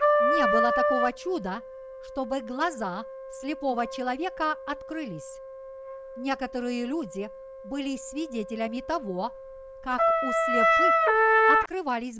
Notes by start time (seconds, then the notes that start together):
0.00 D5
1.11 C5
9.97 E5
11.07 A4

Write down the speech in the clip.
не было такого чуда, чтобы глаза слепого человека открылись. Некоторые люди были свидетелями того, как у слепых открывались